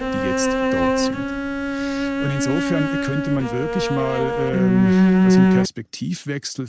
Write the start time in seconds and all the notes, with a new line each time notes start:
0.00 C4
1.13 C#4
3.40 A#3
4.52 F#3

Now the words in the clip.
die jetzt dort sind. Und insofern könnte man wirklich mal ähm, was in Perspektivwechsel